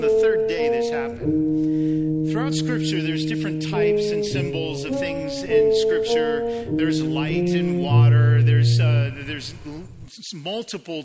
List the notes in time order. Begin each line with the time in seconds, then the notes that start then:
0.00 A3
0.57 A#3
1.23 D#3
3.71 G#3
4.32 C#3
4.88 C#4
5.48 A3
6.06 A#3
6.68 D#3
7.29 F3
7.88 A#2